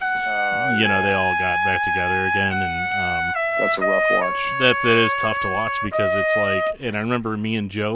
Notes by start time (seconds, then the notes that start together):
0.00 F#5
0.82 G#5
2.50 F#5
3.35 E5
3.80 D#5
4.21 C#5
5.92 D#5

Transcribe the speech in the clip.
Oh, you know they all got back together again and um, That's a rough watch. that's it is tough to watch because it's like and i remember me and joe